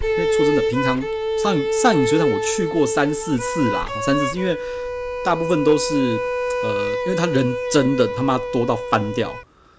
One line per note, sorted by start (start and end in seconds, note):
0.01 0.73 A4
0.73 0.97 B4
1.00 3.37 A4
3.37 3.86 B4
3.87 4.35 C#5
4.36 9.43 B4